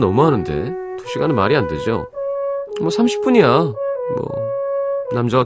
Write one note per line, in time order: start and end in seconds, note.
0.00 1.04 F#4
1.04 2.10 B4
2.13 2.66 C#5
2.67 3.73 G#4
3.73 3.95 C#5
3.95 4.22 B4
4.26 5.05 C#5
5.05 5.17 B4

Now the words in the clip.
너무하는데. 두 시간은 말이 안 되죠. 뭐 30분이야. 뭐 남자가